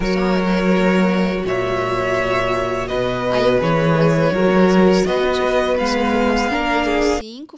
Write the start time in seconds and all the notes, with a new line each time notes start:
0.00 F#3 F#4 A#4 C#5
1.45 A#2 C#5 E5
2.87 B2 B4 D#5
3.58 E3 G#4 C#5
4.31 F#3 F#4 A#4
5.05 B3 B4 D#5
5.78 G#3 B3 F5
6.50 A#3 D4 A#4
6.85 G#4